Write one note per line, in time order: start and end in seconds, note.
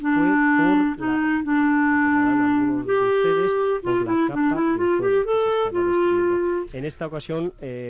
0.00 0.95 D4
0.97 1.43 D#4
1.43 2.85 D4
2.85 3.80 G4
3.82 4.05 F4
4.05 4.29 E4
4.32 4.54 D4
4.54 4.77 E4
4.77 5.01 F4
5.01 5.24 G4
5.24 5.71 A4
5.71 6.66 F4